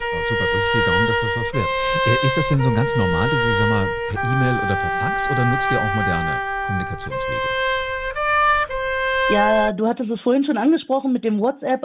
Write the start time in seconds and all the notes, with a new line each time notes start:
0.00 A#4
1.52 C5
2.58 A#4
4.14 G4
7.10 C5
8.14 D5
8.69 C5